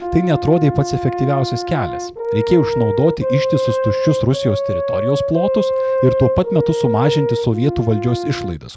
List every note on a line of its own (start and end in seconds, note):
0.00 2.14 F4
2.15 3.20 A#4
3.20 4.27 C5
4.30 5.34 C#5
5.34 6.41 C5
6.43 7.50 A#4
7.50 8.57 F4